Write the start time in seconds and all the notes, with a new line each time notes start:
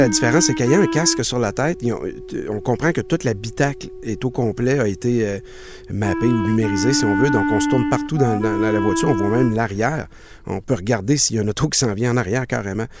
0.00 D#4
0.63 E4
1.21 F#4
6.01 E4
6.59 D4
8.13 B3
8.39 E4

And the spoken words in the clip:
la différence, c'est qu'il y a un casque sur la tête. ont- on comprend que toute l'habitacle est au complet, a été euh, mappé ou numérisé, si on veut. Donc, on se tourne partout dans, dans- dans la voiture. On voit même l'arrière. On peut regarder s'il y a un auto qui s'en vient en arrière carrément.